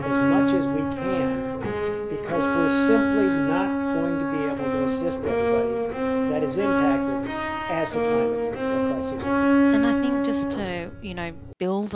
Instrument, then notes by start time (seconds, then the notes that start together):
double bass
0.00 C#4
0.96 C4
1.63 G#3
2.31 C#4
4.57 C4
5.27 A#3
5.92 C4
6.58 C#4
7.26 D#4
7.91 A#3
8.54 C4
9.21 C#4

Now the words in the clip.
as much as we can. Mm. Because mm. we're simply mm. not going to be able to assist everybody that is impacted as the climate uh, crisis. And I think just to, you know, build